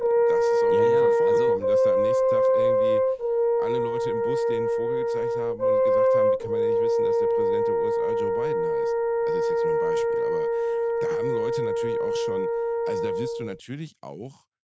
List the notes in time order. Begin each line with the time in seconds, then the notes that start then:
0.00 A#4
1.60 C5
3.19 A#4
5.59 C5
6.40 A#4